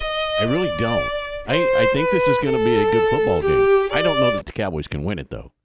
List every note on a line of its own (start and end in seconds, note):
0.00 0.48 D#5
0.48 1.45 D5
1.49 1.95 C5
1.95 2.44 B4
2.45 3.41 A4
3.41 3.90 G4
3.90 4.38 D5